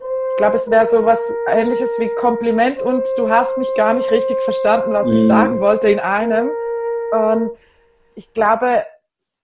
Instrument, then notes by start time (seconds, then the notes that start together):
horn
0.00 C5
0.66 A#4
2.75 C5
6.19 A#4